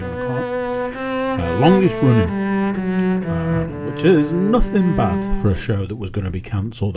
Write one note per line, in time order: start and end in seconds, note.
0.00 0.92 B3
0.94 1.39 C4
1.39 1.83 B3
1.83 2.28 A3
2.28 2.74 G3
2.76 3.22 F#3
3.24 3.68 E3
3.68 4.60 D3
4.60 5.53 G3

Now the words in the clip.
you want to call it. Uh, longest running. Um, which is nothing bad for a show that was going to be cancelled